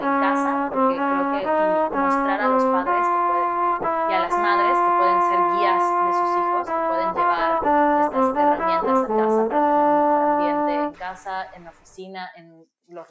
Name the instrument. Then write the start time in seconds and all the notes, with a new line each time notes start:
trombone
0.00 C#4
0.71 C4
0.95 C#4
1.43 D#4
1.93 C#4
2.39 C4
2.85 F4
3.82 E4
4.30 F4
6.66 E4
7.17 F4
7.37 E4
7.63 D4
8.11 C4
8.34 D4
8.58 E4
8.84 C4
9.06 A3
9.50 D4